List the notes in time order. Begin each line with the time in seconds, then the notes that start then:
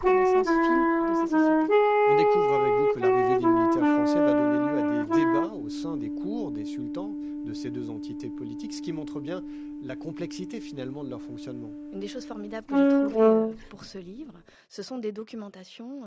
0.02 F#4
0.43 E4
1.29 D#4
1.68 G#4
2.98 F#4
3.40 E4
3.79 D4
5.07 E4
5.45 D4
12.68 C#4
13.11 A3